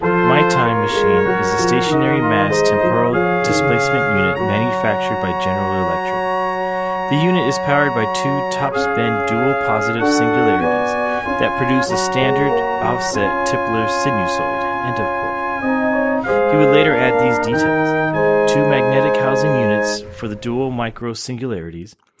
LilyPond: <<
  \new Staff \with { instrumentName = "trumpet" } { \time 4/4 \tempo 4 = 96 c''4 cis''2 dis''4~ | dis''4 f''2 ais''4~ | ais''1~ | ais''2 f''2 |
fis''4 gis''2 ais''4~ | ais''4 gis''2.~ | gis''2 f''2 | g''4 gis''2. | }
  \new Staff \with { instrumentName = "horn" } { \time 4/4 a'4 ais'2. | c''4 cis''2.~ | cis''1~ | cis''1 |
a'4 d''4 cis''2~ | cis''1~ | cis''4 dis''8 cis''8 c''4 ais'4~ | ais'4 c''2. | }
  \new Staff \with { instrumentName = "trombone" } { \time 4/4 f'2 fis'4. f'8 | dis'4 gis'2 fis'4~ | fis'1~ | fis'2 gis'2 |
fis'2 f'4 fis'4~ | fis'4 f'2.~ | f'4 dis'4 gis'4 d'4 | dis'1 | }
  \new Staff \with { instrumentName = "tuba" } { \time 4/4 f4 ais8 gis8 fis8 f8 dis4 | gis8 fis8 f8 dis16 cis4~ cis16 fis4~ | fis1~ | fis2 cis'2 |
d'4 b4 cis'4 fis8 gis8 | ais8 fis8 cis'2.~ | cis'4 c'4 gis4 ais4 | dis4 gis2. | }
>>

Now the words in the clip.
My time machine is a stationary mass temporal displacement unit manufactured by General Electric. The unit is powered by two top-spin dual positive singularities that produce a standard offset Tipler sinusoid. He would later add these details. Two magnetic housing units for the dual micro singularities,